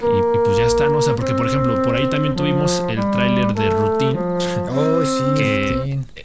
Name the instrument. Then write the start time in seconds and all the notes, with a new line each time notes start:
bassoon
0.00 A#3
1.19 C4
2.35 F3
2.95 G3
3.54 A3
4.13 F3
4.71 C4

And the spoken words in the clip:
Y, pues ya está, ¿no? O sea, porque por ejemplo, por ahí también tuvimos el tráiler de Routine. Oh, sí, que